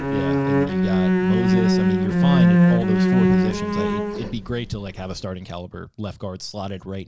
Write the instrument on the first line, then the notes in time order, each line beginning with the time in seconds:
cello
0.00 C#3
0.68 F#3
2.10 F3
2.80 F#3
3.50 G#3